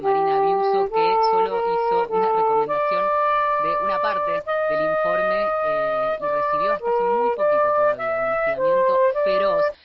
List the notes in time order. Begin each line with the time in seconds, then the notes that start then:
0.00 G4
0.90 A4
1.48 A#4
2.07 A4
2.66 D5
4.45 D#5
6.20 D5
6.79 A#4
7.36 D5
7.97 E5
8.56 C5
9.12 D5